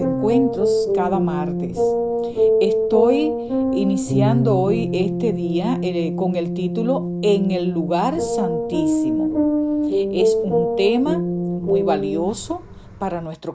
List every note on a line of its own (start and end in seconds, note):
0.00 0.29 C4
0.29 0.58 A#3
0.58 0.86 A3
0.86 1.12 G3
1.12 1.70 F3
1.76 2.34 A#3
2.35 2.91 A3
2.91 3.49 A#3
3.49 4.07 C4
4.08 4.64 C3
4.64 8.14 F3
8.17 8.72 A#3
8.72 9.30 D#4
9.34 9.89 D4
9.89 10.18 G3
10.18 10.47 A3
10.50 11.05 A#3
11.05 11.63 F3
11.66 12.24 G3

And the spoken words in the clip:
encuentros cada martes. Estoy iniciando hoy este día eh, con el título En el lugar santísimo. Es un tema muy valioso para nuestro